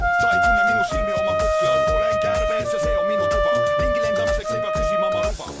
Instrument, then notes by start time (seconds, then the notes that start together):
clarinet
0.00 F5
0.88 D#5
2.63 D5
4.43 D#5